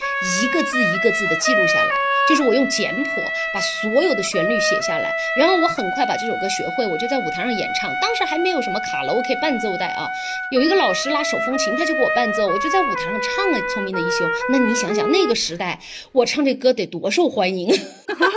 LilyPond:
\new Staff \with { instrumentName = "trumpet" } { \time 4/4 \tempo 4 = 125 cis''4. dis''8 e''4 dis''4 | cis''4 e''2.~ | e''4 dis''4 e''2 | fis''1~ |
fis''1~ | fis''2 dis''4 e''4 | dis''2 cis''4 b'4~ | b'4 ais'4 b'4 gis'4 | }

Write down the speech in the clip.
一个字一个字的记录下来，就是我用简谱把所有的旋律写下来，然后我很快把这首歌学会，我就在舞台上演唱。当时还没有什么卡拉 OK 伴奏带啊，有一个老师拉手风琴，他就给我伴奏，我就在舞台上唱了《聪明的一休》。那你想想，那个时代我唱这歌得多受欢迎，